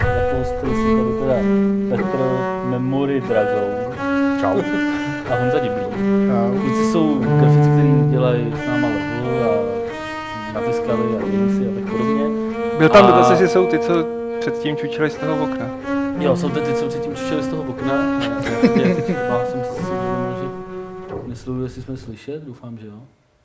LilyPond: \new Staff \with { instrumentName = "double bass" } { \time 4/4 \tempo 4 = 91 b4 a4 g4 fis4~ | fis4 b4 cis'4 d'4 | b4 g4 a4 d4~ | d4 d'4 ais4 dis'4 |
ais8 a8 g4 a4 ais4~ | ais2. c'4 | cis'8 f8 ais4 c'4 cis'4 | ais4 b4 fis2 | }